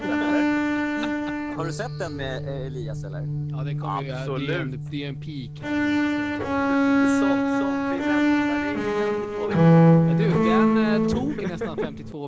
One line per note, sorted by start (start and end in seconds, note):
0.00 1.55 D4
1.55 5.62 D3
5.62 6.40 D4
6.42 7.98 C#4
7.98 8.75 D4
8.75 9.53 G#3
9.54 10.32 E3
10.34 11.12 A3